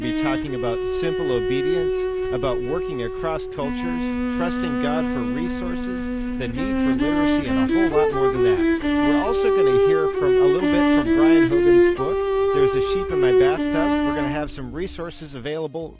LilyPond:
\new Staff \with { instrumentName = "viola" } { \time 4/4 \tempo 4 = 133 dis'4 fis'2.~ | fis'1 | b1~ | b2~ b8 c'4 d'8~ |
d'8 c'8 e'8 a'8 g'8 fis'8 e'8 d'8~ | d'8 g'2 fis'4 d'8~ | d'8 e'4 f'4 g'4.~ | g'4 fis'4 d'2 | }